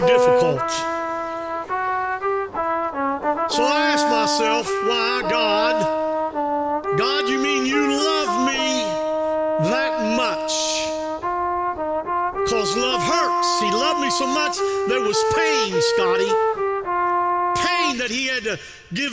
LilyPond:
\new Staff \with { instrumentName = "trombone" } { \time 4/4 \tempo 4 = 107 b4 e'2 fis'4 | g'8 e'8. cis'8 d'16 e'16 d'4.~ d'16~ | d'16 g'4 dis'2 d'8.~ | d'16 g'4. gis'8 g'8 f'8 dis'8.~ |
dis'1 | f'4 dis'8 f'8 g'4 f'4~ | f'2 g'4 a'4 | ais'4 a'8 g'8 f'2 | }